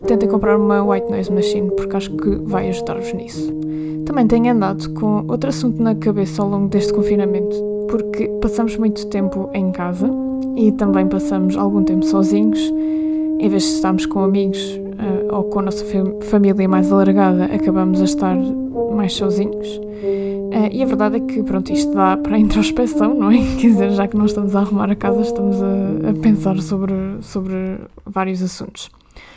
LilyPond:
\new Staff \with { instrumentName = "tuba" } { \time 4/4 \tempo 4 = 72 g8 a8 ais8 gis8 g8 dis8 ais4 | dis1 | gis2. cis'4 | c'4 d'4 dis'2~ |
dis'4 g4 gis2 | d'4 dis'8 d'8 c'8 ais8 gis4 | g4 c'4 d'4 dis'8 d'8 | c'8 ais8 gis4 ais4 dis4 | }